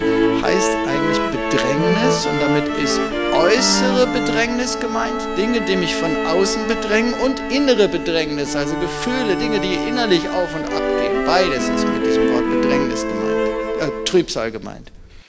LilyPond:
<<
  \new Staff \with { instrumentName = "violin" } { \time 4/4 \tempo 4 = 135 a'4 cis''4 e''4 cis''4 | d''4 f''4 e''4 d''4 | e''8 f''16 g''16 f''4 e''2~ | e''1~ |
e''2. fis''4~ | fis''1 | d''4 e''2 a'4 | b'4 c''2. | }
  \new Staff \with { instrumentName = "violin" } { \time 4/4 e'4 a'4 b'4 a'4~ | a'2~ a'8 g'8 f'4 | ais'4 a'2.~ | a'1~ |
a'1~ | a'1 | g'2 e'2~ | e'1 | }
  \new Staff \with { instrumentName = "viola" } { \time 4/4 cis'4 e'2. | a4 d'4~ d'16 cis'8. d'4~ | d'2 cis'2~ | cis'1~ |
cis'2. d'4~ | d'1~ | d'4 c'4 b4 c'4 | b4 a2. | }
  \new Staff \with { instrumentName = "cello" } { \time 4/4 a,4 a4 gis4 a4 | f8 e8 d4 a4 ais8 a8 | g4 d4 a2~ | a1~ |
a2. d4~ | d2. d'4 | b4 c'4 gis4 a4 | gis4 a2. | }
>>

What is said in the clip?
heißt eigentlich Bedrängnis und damit ist äußere Bedrängnis gemeint, Dinge, die mich von außen bedrängen und innere Bedrängnis, also Gefühle, Dinge, die innerlich auf und ab gehen. Beides ist mit diesem Wort Bedrängnis gemeint, äh, Trübsal gemeint.